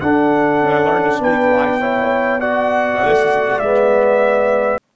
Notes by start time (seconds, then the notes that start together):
0.00 D4 A4 F#5
0.60 C#4
1.19 B3 B4 G5
1.80 E4 C#5
2.40 F#4 D5 F#5
3.03 A3
3.58 G#3 B3 E5